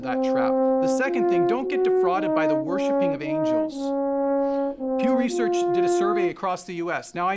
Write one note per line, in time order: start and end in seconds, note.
0.00 1.05 C4
1.05 1.58 F4
1.60 2.13 F#4
2.13 2.64 D#4
2.64 3.17 C#4
3.17 3.69 D#4
3.69 4.75 C#4
4.78 5.29 C4
5.29 6.35 F4